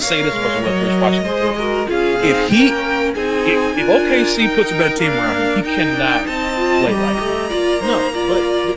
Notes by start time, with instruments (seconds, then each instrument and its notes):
0.00 cello A#3, viola A#4, violin C#5 F5
0.31 cello G#3
0.63 cello F#3, violin D#5
1.23 cello G#3, viola G#4, violin C5
1.58 viola F#4, violin A#4
1.86 cello C#4, viola F4, violin G#4 F5
2.20 cello C4, viola D#4
2.48 cello A#3, viola C#4, violin A#4 G5
3.14 cello C4, viola D#4, violin G#4 G#5
3.74 cello D4, viola F4, violin A#4
4.35 cello D#4, viola D#4, violin G5
4.98 viola A#3, cello D4, violin F5
5.62 viola D#4, cello D#4, violin G5
5.94 cello D4
6.27 cello C4, violin D#5 A5
6.56 viola F4
6.86 cello G3, viola G4, violin A#5
7.19 cello A3
7.49 cello A#3, viola F4, violin D5
7.80 viola D#4, violin C5
8.13 viola F4, violin D5